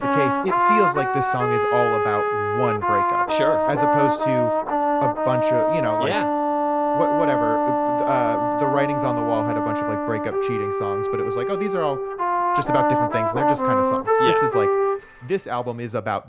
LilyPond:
\new Staff \with { instrumentName = "trombone" } { \time 4/4 \tempo 4 = 128 cis'4 f'4 fis'4 gis'4~ | gis'2 f'4 dis'4 | d'4 dis'4 d'4 dis'4~ | dis'4 d'2.~ |
d'1~ | d'2 g'2~ | g'2 f'4 d'4 | e'8 d'8 c'4 a'4 g'4 | }